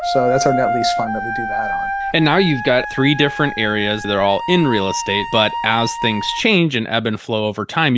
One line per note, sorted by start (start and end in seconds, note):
0.00 1.05 F5
1.05 2.12 G5
2.14 4.26 G#5
4.26 6.40 A#5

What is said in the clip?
So that's our net lease fund that we do that on. And now you've got three different areas. They're all in real estate, but as things change and ebb and flow over time,